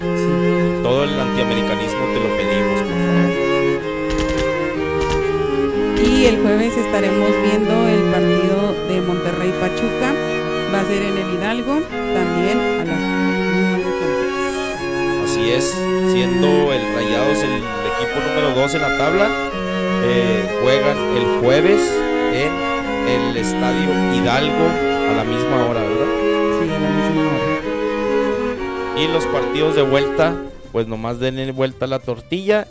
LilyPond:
<<
  \new Staff \with { instrumentName = "violin" } { \time 4/4 \tempo 4 = 63 c''4 dis''4 c''4 cis''4 | c''4 ais'8 gis'4. c''4 | d''4 dis''2.~ | dis''8 f''4 fis''4 gis''4.~ |
gis''8 ais''4 gis''4 fis''4 f''8~ | f''8 dis''2 f''4.~ | f''8 fis''4 f''4 dis''8 cis''4 | dis''8 cis''8 b'4 ais'4 gis'4 | }
  \new Staff \with { instrumentName = "violin" } { \time 4/4 gis'4 ais'4. gis'4.~ | gis'8 g'16 f'16 g'4 dis'4 gis'4~ | gis'4. fis'2~ fis'8~ | fis'8 gis'4 ais'4 b'8 cis''16 dis''16 cis''8~ |
cis''4. c''4 cis''8 dis''8 f''8 | cis''4. c''8 ais'8 gis'4 cis''8 | b'8 ais'4 gis'4 fis'8 gis'4 | ais'4 gis'4 fis'2 | }
  \new Staff \with { instrumentName = "viola" } { \time 4/4 f'4 dis'2 cis'8 f'8 | dis'4.~ dis'16 cis'16 c'4 dis'4 | f'4 ais2.~ | ais8 b4 cis'8 fis'4. f'8~ |
f'8 fis'8 f'8 dis'4 ais'4 gis'8~ | gis'8 ais'4 gis'8 fis'8 f'8 dis'8 cis'8~ | cis'8 dis'8 cis'8 b8 cis'8 dis'8 e'4 | dis'4. cis'16 b16 cis'2 | }
  \new Staff \with { instrumentName = "cello" } { \time 4/4 f4 g4 gis8 g8 f8 cis8 | dis4 dis,4 gis,4 gis8 g8 | f4 dis2.~ | dis8 gis4 fis4 cis'4 cis8~ |
cis8 fis4 gis4 ais8 c'8 cis'8~ | cis'8 fis4 gis4 cis'8 b8 ais8 | gis8 fis4 gis8 ais8 b8 ais8 gis8 | g8 dis8 gis4 ais8 b8 cis'4 | }
>>